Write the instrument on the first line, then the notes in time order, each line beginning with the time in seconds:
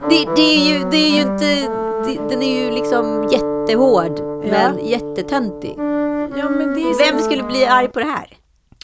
bassoon
0.00 D3
0.24 E3
0.54 F#3
1.07 G3
1.59 A3
2.13 D3
5.76 D4
6.29 C#4
6.81 B3
7.10 A3
7.35 G#3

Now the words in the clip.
det, det, är ju, det är ju inte... Det, den är ju liksom jättehård, men jättetöntig. Ja, men Vem skulle bli arg på det här?